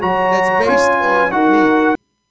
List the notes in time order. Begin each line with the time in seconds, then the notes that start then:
0.00 F#3 F#4 C#5 A#5
0.64 C#4 F4 G#5
0.99 B4
1.31 D#4 F#4 A#4 F#5